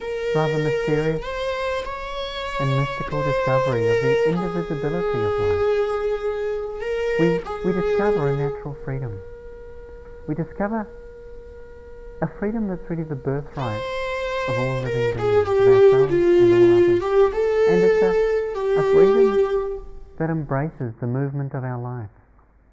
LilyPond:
\new Staff \with { instrumentName = "viola" } { \time 4/4 \tempo 4 = 97 ais'2 c''4 cis''4~ | cis''4 c''4 ais'4 gis'4~ | gis'2. ais'4 | gis'2 ais'2~ |
ais'1~ | ais'2 c''2 | ais'8 gis'8 g'4 f'4. g'8 | a'2 g'2 | }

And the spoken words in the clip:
rather mysterious and mystical discovery of the indivisibility of life, we, we discover a natural freedom. We discover a freedom that's really the birthright of all living beings, of ourselves and all others. And it's a, a freedom that embraces the movement of our life,